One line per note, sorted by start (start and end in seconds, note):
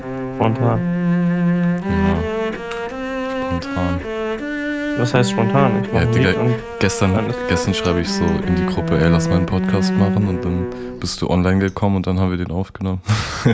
0.00 0.73 C3
0.74 1.82 F3
1.82 2.16 G3
2.16 2.52 A3
2.55 2.90 A#3
2.90 3.62 C4
3.62 3.98 C#4
4.02 4.38 A3
4.38 5.11 D4
5.11 5.84 G3
5.86 6.59 A3
6.59 7.30 A#3
7.30 7.67 B3
7.67 8.04 A3
8.05 8.42 G3
8.44 8.74 F#3
8.74 9.47 E3
9.50 10.23 F#3
10.25 10.98 B2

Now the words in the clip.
Spontan. Ja. Spontan. Was heißt spontan? Ich mache Ja, Digga, und Gestern, gestern schreibe ich so in die Gruppe, ey, lass mal einen Podcast machen und dann bist du online gekommen und dann haben wir den aufgenommen.